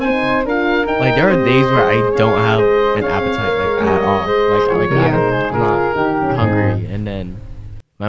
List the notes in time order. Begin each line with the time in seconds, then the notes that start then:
0.00 C4 D#4 C5 G#5
0.44 D4 F4 A#4 F5
0.85 D#4 G5
1.26 C4 G4 C5 D#5
1.71 G#3 G#4
2.11 C#4 C#5 F5
2.55 G#3 C5 D#5
2.97 C#4 C#5 F5
3.18 C4
3.39 A#3 A#4
3.63 G#3
3.83 G3 D#5
4.24 G#3 G#4 C5
4.68 F3 C#5
4.74 G#4
4.89 G3 D#4 A#4
5.10 G#3 C5
5.31 G#4
5.51 C#3 F4 A#4
5.93 D#3 D#4 G4
6.19 C#4
6.35 G#2 C4 D#4 G#4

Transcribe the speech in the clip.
like like there are days where I don't have an appetite like at Uh-huh. all. Like like Yeah. I'm, I'm not hungry, and then my